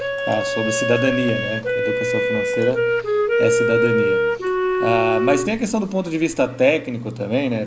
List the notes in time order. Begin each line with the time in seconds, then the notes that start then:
0.00 C#5
1.64 B4
2.74 A#4
3.03 G#4
3.28 A#4
4.39 F#4